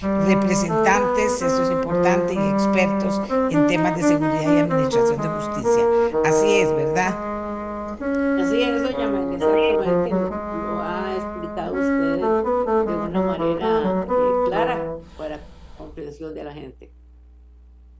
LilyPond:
\new Staff \with { instrumentName = "bassoon" } { \time 4/4 \tempo 4 = 128 g4. a8 b4 c'4 | f4 g2 c'8 d'8 | dis'8 d'8 dis'8 d'8 c'8 ais8 gis4 | ais4 dis2 gis4~ |
gis4 cis'2 cis4 | dis4 f8 fis8 gis2~ | gis4 cis'4 a8 b8 a8 gis8 | fis8 e8 a8 fis8 b4 e4 | }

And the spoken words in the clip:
representantes, eso es importante, y expertos en temas de seguridad y administración de justicia. Así es, ¿verdad? Así es, doña Meli, exactamente, lo, ha explicado usted de una manera eh, clara para comprensión de la gente.